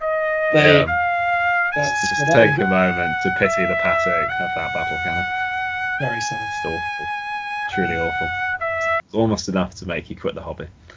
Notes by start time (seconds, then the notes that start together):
0.00 D#5
0.86 F5
1.71 G#5
2.58 F#5
3.43 E5
4.29 F#5
5.99 G#5
7.71 F#5
8.59 E5